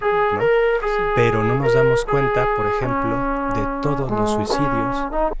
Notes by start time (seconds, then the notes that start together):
0.01 G#4
0.39 A#4
0.81 G#4
1.62 A#4
2.07 G#4
2.83 C#4
4.08 G#3
4.51 C#4
5.11 D#4